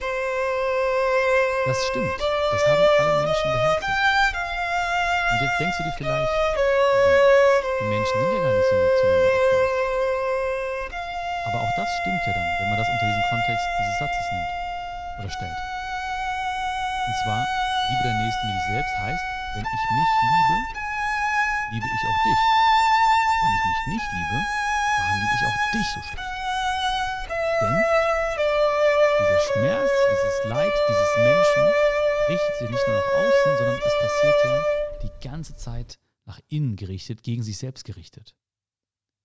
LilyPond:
\new Staff \with { instrumentName = "violin" } { \time 4/4 \tempo 4 = 55 c''2 d''4 dis''8 g''8 | f''4. dis''8 cis''4 c''4~ | c''2 f''2~ | f''2 fis''2~ |
fis''2 a''4 gis''4 | a''2 gis''2 | fis''4 e''4 d''4 cis''4 | d''2 cis''4 d''4 | }